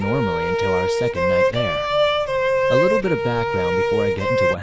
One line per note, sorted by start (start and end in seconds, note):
0.00 1.14 A#4
1.14 1.52 C5
1.54 2.26 D5
2.26 3.02 C5
3.03 4.17 A#4
4.19 4.55 C5